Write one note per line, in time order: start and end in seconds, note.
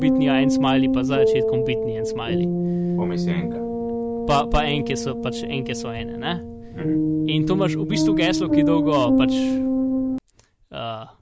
0.00 1.13 C4
1.13 2.26 A3
2.28 3.40 F3
3.40 6.79 A#3
6.79 7.91 D#3
7.91 8.48 D#4
8.48 9.05 D4
9.06 10.18 C4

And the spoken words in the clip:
bitnija en smiley, pa za začetkom bitni en smiley. Pomisli enka. Pa, pa enke so, pač enke so ene, ne? Mhm. In to imaš v bistvu geslo, ki je dolgo pač uh,